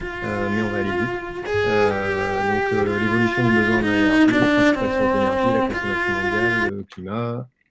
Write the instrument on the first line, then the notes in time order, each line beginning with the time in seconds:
cello
0.00 F4
1.45 G#4
1.90 G4
2.86 F4
3.82 D#4
4.31 D4
4.74 C4
5.73 F4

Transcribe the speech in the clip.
mais on va aller vite. donc, l'évolution du besoin en énergie, les principales sources d'énergie, la consommation mondiale, le climat,